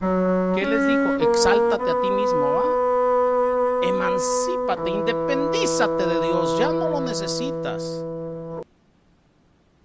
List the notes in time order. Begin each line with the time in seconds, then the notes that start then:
0.01 F#3
0.60 C#4
1.19 A#3
1.78 B3
4.76 E3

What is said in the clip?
¿Qué les dijo? Exáltate a ti mismo, ¿va? Emancípate, independízate de Dios, ya no lo necesitas.